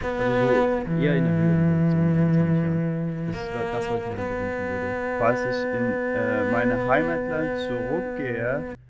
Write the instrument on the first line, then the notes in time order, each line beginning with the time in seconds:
cello
0.02 B3
0.86 E3
3.33 A#3
4.17 B3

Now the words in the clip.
Also so eher in einer höheren Position dann in 20 Jahren. Das ist das, was ich mir dann so wünschen würde. Falls ich in äh, meine Heimatland zurückgehe,